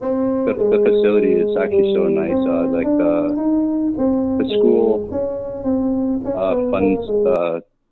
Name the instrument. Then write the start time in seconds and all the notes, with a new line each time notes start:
tuba
0.01 C4
0.58 G#3
1.70 G3
2.28 C4
2.83 D4
3.36 D#4
3.97 C4
4.48 G#3
5.11 C#4
5.63 C4
6.24 C#4
6.49 B3
6.79 A#3
7.06 G#3